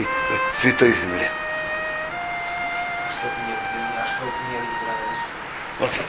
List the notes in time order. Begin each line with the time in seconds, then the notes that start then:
0.03 C5
0.53 D5
1.06 D#5
2.10 F5
3.16 G5
4.22 A#5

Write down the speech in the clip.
святой земле. Вот